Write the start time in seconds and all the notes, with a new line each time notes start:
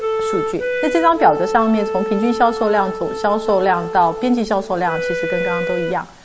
0.00 A4
0.58 B4
1.12 A4
4.86 B4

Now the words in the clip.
数据，那这张表格上面从平均销售量、总销售量到边际销售量，其实跟刚刚都一样，